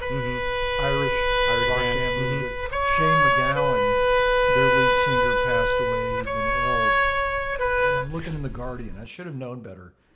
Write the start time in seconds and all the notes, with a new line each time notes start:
0.00 B4
2.71 C#5
3.55 B4
6.25 C#5
7.59 B4